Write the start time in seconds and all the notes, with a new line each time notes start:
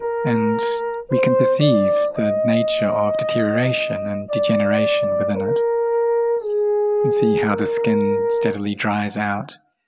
0.00 A#4
1.09 C5
1.59 D5
2.14 D#5
4.29 D5
5.35 A#4
6.41 G#4
7.50 A#4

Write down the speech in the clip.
and we can perceive the nature of deterioration and degeneration within it. And see how the skin steadily dries out.